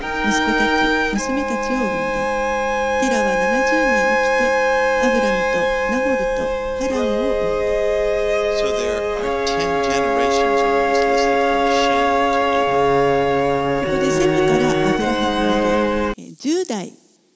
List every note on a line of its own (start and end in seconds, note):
0.00 6.90 D#4
0.00 1.14 D#4
0.00 1.16 A#4
0.00 1.15 G5
1.14 9.22 G#3
1.14 9.22 C5
1.14 6.92 G#5
6.90 13.82 G#4
6.90 9.23 D#5
9.22 12.67 C#4
9.22 14.99 C#5
9.22 13.85 F5
12.67 13.82 C#3
13.84 14.99 D#3
13.84 14.99 F#4
13.84 16.14 F#5
14.99 16.14 G#3
14.99 16.14 D#4
14.99 16.14 C5